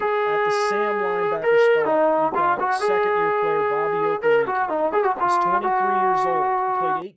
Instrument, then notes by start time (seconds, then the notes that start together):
trombone
0.00 G#4
1.42 A#4
1.85 D#4
2.34 F4
2.59 F#4
2.80 G#4
4.22 A#4
4.46 F#4
4.69 D#4
4.92 G#4
5.03 F#4
5.19 F4
5.62 F#4